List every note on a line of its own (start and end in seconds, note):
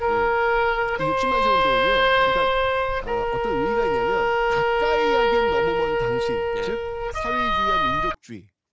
0.00 0.98 A#4
0.98 3.02 C5
3.06 7.13 A#4
7.14 8.14 D#5